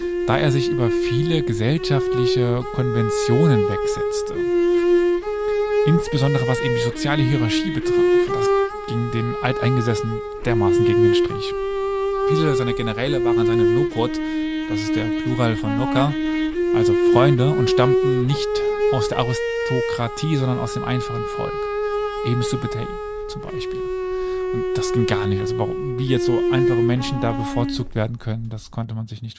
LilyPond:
\new Staff \with { instrumentName = "viola" } { \time 4/4 \tempo 4 = 69 f'2 fis'4 gis'4~ | gis'4 f'4 gis'4 ais'4 | dis'4 f'8 g'8 gis'2 | f'4 g'2 f'4 |
dis'2 cis'8 dis'8 f'4 | fis'4 gis'4 ais'4 gis'4~ | gis'2. fis'4~ | fis'2 f'4 cis'4 | }